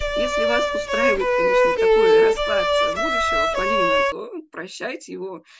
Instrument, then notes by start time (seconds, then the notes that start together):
violin
0.00 D5
0.87 C#5
1.19 B4
1.76 A4
2.36 D5
2.96 E5
3.54 C#5